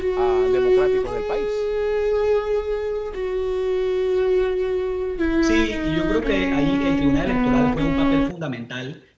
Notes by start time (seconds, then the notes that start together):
0.00 F#4
1.06 G#4
3.14 F#4
5.18 E4
5.69 D#4
6.23 C#4
7.25 B3
7.78 C#4